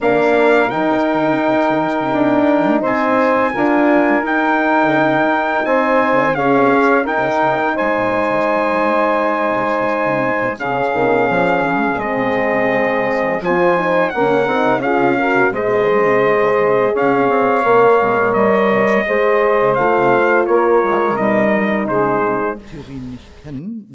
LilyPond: <<
  \new Staff \with { instrumentName = "trumpet" } { \time 4/4 \tempo 4 = 85 f''4 g''2. | gis''2 g''2 | gis''4 f''4 g''4 gis''4~ | gis''2. f''4~ |
f''4 dis''2 gis''4 | fis''4 f''4 dis''2 | f''2 dis''2 | f''4 cis''4 dis''4 c''4 | }
  \new Staff \with { instrumentName = "saxophone" } { \time 4/4 ais'1 | c''4 ais'2. | c''4 cis''4 ais'4 c''4~ | c''2. gis'4~ |
gis'2. c''4 | ais'4 gis'8 ais'8 c''2 | cis''2. c''4~ | c''4 ais'2 gis'4 | }
  \new Staff \with { instrumentName = "horn" } { \time 4/4 d'4 dis'2.~ | dis'4 f'4 dis'2~ | dis'4 gis'4 dis'2~ | dis'2. cis'4~ |
cis'4 c'2 f'8 dis'8 | cis'8 dis'8 f'8 fis'8 gis'2~ | gis'4 ais'2 gis'4 | f'2 dis'2 | }
  \new Staff \with { instrumentName = "bassoon" } { \time 4/4 ais4 dis'2 d'4 | c'4 d'4 dis'2 | c'4 cis'4 dis'4 gis4~ | gis2. cis8 dis8 |
f8 cis8 gis2 f4 | ais8 c'8 cis'4 gis2 | cis'8 c'8 ais8 gis8 g4 gis4 | a4 ais8 gis8 g4 gis4 | }
>>